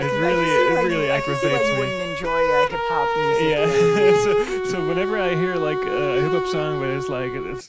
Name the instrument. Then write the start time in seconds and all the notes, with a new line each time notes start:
violin
0.00 B4
0.89 C#5
2.24 B4
2.69 A#4
3.56 G#4
4.48 F#4